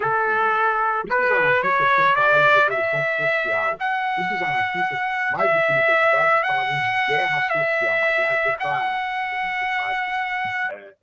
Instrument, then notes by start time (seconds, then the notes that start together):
trumpet
0.00 A4
1.10 B4
1.62 C#5
2.15 D5
2.70 E5
3.79 F#5
5.37 E5
6.43 F#5
7.49 E5
8.59 F#5